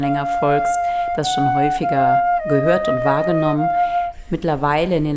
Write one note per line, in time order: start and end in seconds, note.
0.00 1.19 F5
1.20 1.79 F#5
1.80 2.39 F5
2.39 3.55 D#5
3.55 4.14 F5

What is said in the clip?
länger folgst, das schon häufiger gehört und wahrgenommen. Mittlerweile in den